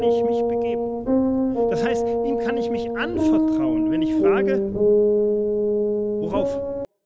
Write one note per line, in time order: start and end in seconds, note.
0.00 1.05 A#3
1.06 1.55 C4
1.55 3.13 A#3
3.16 4.19 D#4
4.19 4.72 G3
4.74 6.32 G#3
6.34 6.85 C#4